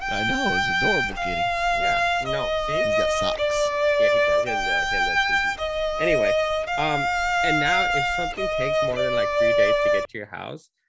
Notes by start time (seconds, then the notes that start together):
0.00 G5
1.16 F5
2.25 D#5
3.37 D5
4.45 G5
5.58 D#5
6.67 F5
8.37 D#5
8.95 D5